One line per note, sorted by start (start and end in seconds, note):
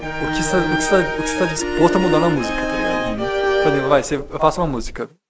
0.00 0.80 D#3
0.00 1.59 D#4
0.00 2.39 A#4
0.00 1.17 G5
0.80 1.59 D#4
1.17 1.57 G#5
1.59 2.38 D4
1.59 2.38 F4
1.59 2.35 A#5
2.35 3.17 C4
2.35 3.17 D#4
2.35 3.18 D#5
2.35 3.14 G#5
3.17 3.96 A#3
3.17 3.96 G4
3.17 3.97 D5
3.17 3.98 G5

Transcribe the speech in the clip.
o que você, você, tá, disposto a mudar na música, tá ligado? Por exemplo, vai, você, eu faço uma música.